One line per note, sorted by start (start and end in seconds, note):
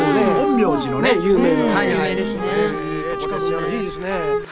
0.00 0.68 G4
0.73 1.38 G#4
1.38 2.37 A#4
2.37 2.71 G#4
2.71 4.08 G4
4.09 4.43 G#4